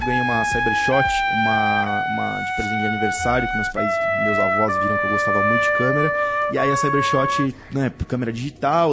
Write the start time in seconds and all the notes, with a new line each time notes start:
0.00 G#5
0.92 G5
1.85 F#5
3.75 E5
4.67 D5
6.55 C#5